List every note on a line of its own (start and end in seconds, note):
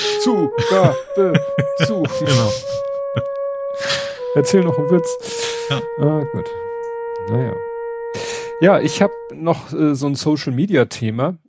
0.00 0.51 G#4
0.51 0.77 A#4
0.77 1.03 C5
1.06 2.09 C#5
2.09 2.60 C5
2.60 4.17 C#5
4.17 5.20 B4
5.20 9.38 A#4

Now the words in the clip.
Zu, da, zu. genau. Erzähl noch einen Witz. Ja. Ah, gut. Naja. Ja, ich habe noch äh, so ein Social Media Thema.